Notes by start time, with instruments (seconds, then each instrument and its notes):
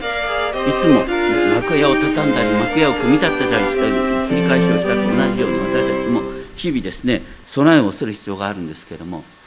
0.00 cello A#3, viola A#4, violin D5 F5
0.26 viola G#4
0.52 cello C4, viola G4, violin C5 D#5
1.06 cello D4, viola F4, violin A#4 F5
1.34 violin G#4
1.60 viola D#4, cello D#4, violin G4 G5
2.15 cello G#3, violin C5 F5
2.66 cello A#3, viola D4, violin A#4
2.97 violin G#4
3.22 cello B3, violin G4 G5
3.51 violin F5
3.72 cello C4, viola C4, violin E5
4.28 cello F3, violin A4 D5
4.82 cello G3, viola B3, violin G4
5.11 violin F4
5.35 cello C3, viola G3, violin E4 C5